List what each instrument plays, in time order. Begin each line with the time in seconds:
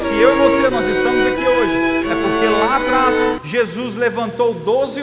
0.00 cello C#4, viola E4, violin A#4 C#5
0.67 cello D#4, viola F#4, violin B4 F#5
1.35 viola E4, cello E4, violin G#5
2.02 cello A3, violin C#5 F#5
2.70 cello B3, viola D#4, violin B4
3.02 violin A4